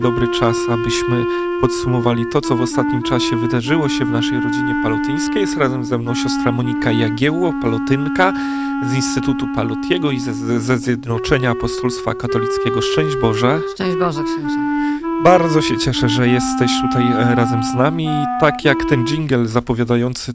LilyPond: \new Staff \with { instrumentName = "clarinet" } { \time 4/4 \tempo 4 = 100 f'1 | e'8 d'8 e'4 d'2~ | d'2 cis'4 d'4 | cis'1~ |
cis'2~ cis'8 fis'4.~ | fis'8 g'2~ g'8 fis'8 e'8 | d'4 e'4. d'8 c'4~ | c'2 b4 e'4 | }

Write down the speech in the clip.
dobry czas, abyśmy podsumowali to, co w ostatnim czasie wydarzyło się w naszej rodzinie palotyńskiej. Jest razem ze mną siostra Monika Jagiełło, palotynka z Instytutu Palotiego i ze, ze Zjednoczenia Apostolstwa Katolickiego. Szczęść Boże. Szczęść Boże, księża. Bardzo się cieszę, że jesteś tutaj e, razem z nami. Tak jak ten jingle zapowiadający